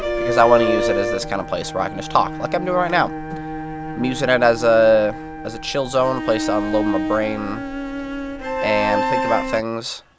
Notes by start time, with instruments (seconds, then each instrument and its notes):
0.00 cello A#3, viola F4, violin A#4 D5
1.19 cello D#3, viola D#4, violin G5
6.01 cello D#4
7.21 cello C#4
8.39 cello C4, violin C5 A5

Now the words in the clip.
because I want to use it as this kind of place where I can just talk, like I'm doing right now. I'm using it as a as a chill zone, place to unload my brain and think about things